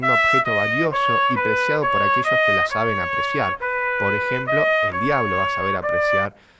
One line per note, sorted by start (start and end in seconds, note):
0.01 0.44 E5
0.44 0.89 D#5
0.91 1.35 C#5
1.35 1.80 B4
1.81 2.24 C#5
2.24 2.68 D#5
2.70 3.59 C#5
3.60 4.46 B4
4.46 4.91 D#5
4.91 5.81 C#5
5.82 6.26 D5